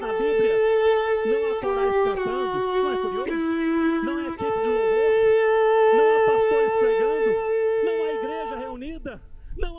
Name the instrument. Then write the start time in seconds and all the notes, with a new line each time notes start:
violin
0.00 A4
1.62 G4
2.17 F#4
3.29 E4
4.37 A4